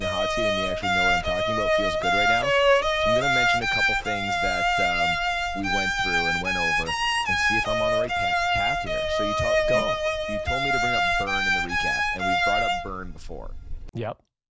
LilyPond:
\new Staff \with { instrumentName = "violin" } { \time 4/4 \tempo 4 = 149 dis''2 f''4 dis''4~ | dis''4 f''4 cis''4 dis''4 | f''4 g''4 f''2~ | f''2 g''2 |
gis''4 ais''4 gis''4 dis''4 | f''2 dis''2~ | dis''2 f''2 | g''4 gis''4~ gis''16 f''4.~ f''16 | }